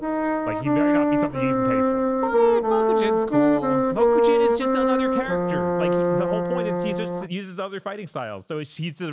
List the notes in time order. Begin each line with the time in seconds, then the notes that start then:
0.00 D#4
0.64 D4
1.33 C4
2.31 A#3
2.61 A3
3.30 D4
3.61 C4
3.96 A#3
4.58 C4
5.27 F3